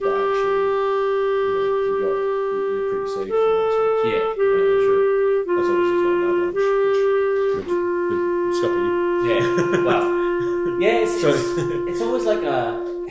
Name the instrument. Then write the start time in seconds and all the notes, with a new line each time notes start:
clarinet
0.00 G4
3.28 A4
4.36 G4
5.45 F4
6.52 G4
7.66 F4